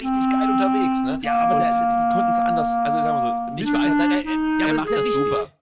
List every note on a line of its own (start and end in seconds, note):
0.00 1.20 C4
1.20 3.62 A#3
3.62 4.22 D4
4.22 4.83 D#4
4.83 5.44 G#4